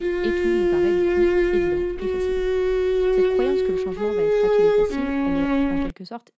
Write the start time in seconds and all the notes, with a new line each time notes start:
0.00 F4
1.99 F#4
3.96 G#4
4.90 C#4